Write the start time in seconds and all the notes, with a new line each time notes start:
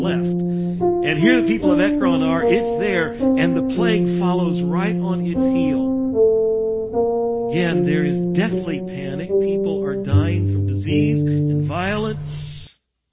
0.00 F3
0.80 F4
1.18 E4
1.62 D4
2.00 C4
2.39 A#3
3.19 C4
3.75 F3
5.34 C4
6.13 A3
6.92 A#3
7.69 F3
8.50 F#3
9.28 G3
10.10 G2
10.87 D3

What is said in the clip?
left. And here the people of Ekron are, it's there, and the plague follows right on its heel. Again, there is deathly panic. People are dying from disease and violence